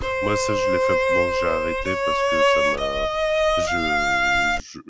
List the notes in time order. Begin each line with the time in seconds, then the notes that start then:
0.02 C5
1.85 C#5
2.77 D#5
3.66 F5